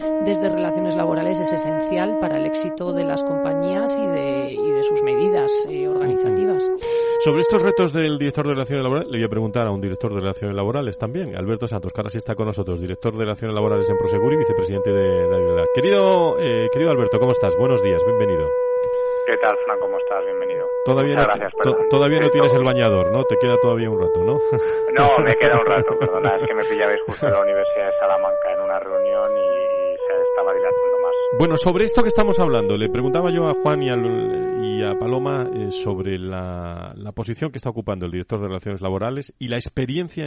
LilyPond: \new Staff \with { instrumentName = "horn" } { \time 4/4 \tempo 4 = 53 dis'2~ dis'8 cis'4. | gis'4 fis'4 ais'4 b'4~ | b'1 | ais'4 b'2.~ |
b'2. a'8 b'8 | cis''8 b'8 a'2. | d''4. cis''4 b'4. | ais'4 fis'2. | }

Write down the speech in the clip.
desde relaciones laborales es esencial para el éxito de las compañías y de, y de sus medidas eh, organizativas. Sobre estos retos del director de Relaciones Laborales, le voy a preguntar a un director de Relaciones Laborales también, Alberto Santos, que ahora sí está con nosotros, director de Relaciones Laborales en Prosegur y vicepresidente de, de Querido, eh, querido Alberto, ¿cómo estás? Buenos días, bienvenido. ¿Qué tal, Fran? ¿Cómo estás? Bienvenido. Todavía no, gracias, todavía no tienes el bañador, ¿no? Te queda todavía un rato, ¿no? No, me queda un rato, perdona. Es que me pillabais justo en la Universidad de Salamanca en una reunión y, se estaba dilatando más. Bueno, sobre esto que estamos hablando, le preguntaba yo a Juan y, a Paloma eh, sobre la, la posición que está ocupando el director de Relaciones Laborales y la experiencia